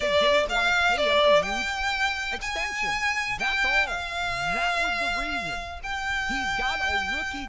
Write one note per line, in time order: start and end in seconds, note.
0.00 0.46 D5
0.49 0.97 F5
0.97 1.42 D5
1.42 2.39 G5
2.41 3.38 G#5
3.39 3.87 G5
3.87 5.80 F5
5.83 7.48 G5